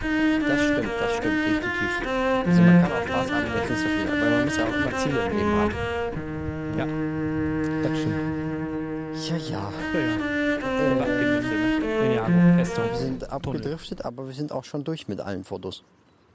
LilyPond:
\new Staff \with { instrumentName = "cello" } { \time 4/4 \tempo 4 = 147 dis'4 d'4 ais4 dis'4 | f'4 c'4 f4 ais8 c'8 | d'8 ais8 dis'4 d'4 dis'8 d'8 | c'8 ais8 gis4 ais4 dis4~ |
dis1~ | dis1 | dis'4 d'4 c'4 d'4 | dis'4 a4 f4 ais4 | }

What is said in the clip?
Das stimmt, das stimmt, definitiv. Also man kann auch Spaß haben, wenn man jetzt nicht so viel hat, weil man muss ja auch immer Ziele im Leben haben. Ja, das stimmt. Ja, ja. Ja, ja. Sind wir Ähm, abgedriftet, ne? Ninjago, Festung. Wir sind abgedriftet, aber wir sind auch schon durch mit allen Fotos.